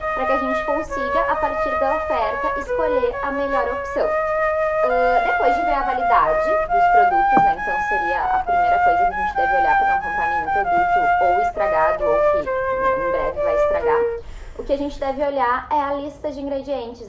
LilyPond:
\new Staff \with { instrumentName = "flute" } { \time 4/4 \tempo 4 = 135 dis''2 cis''4 dis''4~ | dis''4 cis''4 b'4 cis''4~ | cis''4 dis''2 f''4~ | f''4 fis''8 f''8 dis''4 f''4 |
g''4 gis''4. fis''8 f''4~ | f''8 gis''8 g''4. gis''4 g''8 | f''2 dis''4 d''4 | c''2 d''4 ais'4 | }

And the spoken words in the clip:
Para que a gente consiga, a partir da oferta, escolher a melhor opção. Uh, depois de ver a validade dos produtos, né? Então seria a primeira coisa que a gente deve olhar para não comprar nenhum produto ou estragado ou que em breve vai estragar. O que a gente deve olhar é a lista de ingredientes.